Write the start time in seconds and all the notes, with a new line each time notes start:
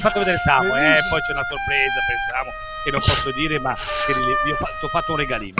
0.00 F5
1.54 G5
2.34 D#5
3.86 D5
4.64 D#5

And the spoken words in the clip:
fatto vedere Samu? Eh, poi c'è una sorpresa per Samu che non posso dire, ma che io ti ho fatto un regalino.